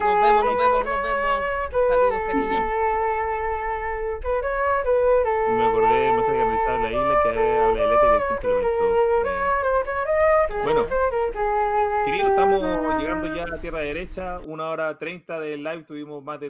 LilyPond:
\new Staff \with { instrumentName = "flute" } { \time 4/4 \tempo 4 = 143 gis'4 b'4 cis''2 | b'4 a'2.~ | a'2 b'8 cis''4 b'8~ | b'8 a'2.~ a'8~ |
a'8 d''4 a'4 d''4 cis''8 | b'8 ais'4. cis''4 c''8 cis''8 | dis''4 gis'8 ais'8 c''8 ais'8 gis'4~ | gis'4 g'4 dis'2 | }